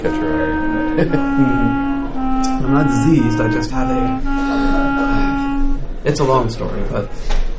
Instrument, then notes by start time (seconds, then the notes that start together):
clarinet
0.00 D#4
1.05 C#4
2.11 C4
2.61 C#4
3.14 D#4
3.68 C4
4.21 C#4